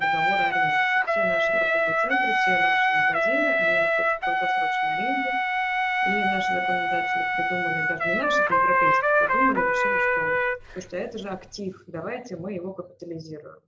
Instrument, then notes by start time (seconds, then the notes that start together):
trumpet
0.00 G5
0.51 F#5
1.06 E5
2.09 F#5
3.14 E5
4.21 F#5
7.99 E5
8.22 D5
8.50 C5
9.02 D5
9.28 C5
9.55 B4